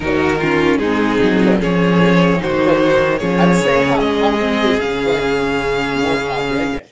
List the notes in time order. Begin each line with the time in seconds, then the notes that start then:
0.00 D#3 D#4 F#4 A#4
0.38 C#4 F4
0.78 G#3 C4 D#4 G#4
1.22 F#3
1.59 F3 C#4 G#4 C#5
2.37 D#4 F#4 C5
2.43 D#3
3.18 F3 C#4 G#4 C#5
3.60 C#3
3.99 G#3 D#5
4.39 C4
4.79 C#3 C#4 F5